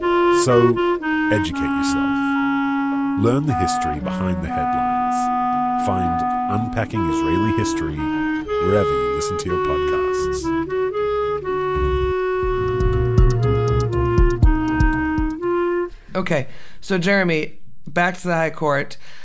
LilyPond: \new Staff \with { instrumentName = "clarinet" } { \time 4/4 \tempo 4 = 121 f'4 fis'8 f'8 dis'4 cis'4~ | cis'2. b4 | fis4 b2.~ | b2 e'2 |
dis'4 gis'2 fis'4~ | fis'4 e'8 fis'8 gis'4 fis'4~ | fis'2. gis'4 | f'4 dis'2 f'4 | }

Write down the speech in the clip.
So, educate yourself. Learn the history behind the headlines. Find Unpacking Israeli History wherever you listen to your podcasts. Okay, so Jeremy, back to the High Court.